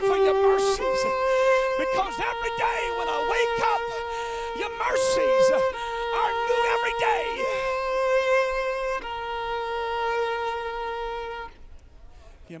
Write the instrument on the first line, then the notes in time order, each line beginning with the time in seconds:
violin
0.00 G4
0.78 C5
2.05 A#4
4.90 C5
5.72 A#4
7.36 C5
9.01 A#4